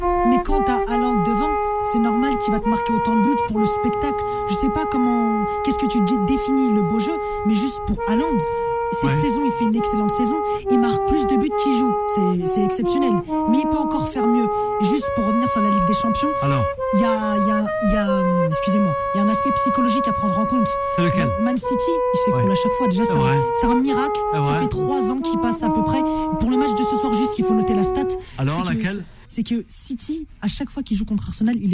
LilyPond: \new Staff \with { instrumentName = "saxophone" } { \time 4/4 \tempo 4 = 68 f'8 g'8 gis'2 ais'4 | gis'1~ | gis'4 ais'2 gis'4 | g'4 gis'4 fis'8 f'8 dis'4 |
gis'4 cis''2 c''8 cis''8 | dis''8 c''8 cis''2.~ | cis''8 b'4. ais'4 gis'4 | fis'8 e'8 dis'4 gis'4 fis'4 | }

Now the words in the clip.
mais quand t'as Haaland devant, c'est normal qu'il va te marquer autant de buts pour le spectacle. Je sais pas comment, qu'est-ce que tu dé- définis le beau jeu, mais juste pour Haaland. Cette Ouais. saison, il fait une excellente saison. Il marque plus de buts qu'il joue. C'est c'est exceptionnel. Mais il peut encore faire mieux. Et juste pour revenir sur la Ligue des Champions, Alors, il y a, il y a, il y a, hum, excusez-moi, il y a un aspect psychologique à prendre en compte. c'est lequel Man, Man City, il s'écroule Ouais. à chaque fois. Déjà, C'est c'est un, vrai. c'est un miracle. C'est Ça fait trois ans qu'il passe à peu près. Pour le match de ce soir, juste qu'il faut noter la stat. Alors, c'est que- laquelle C'est que City, à chaque fois qu'il joue contre Arsenal, il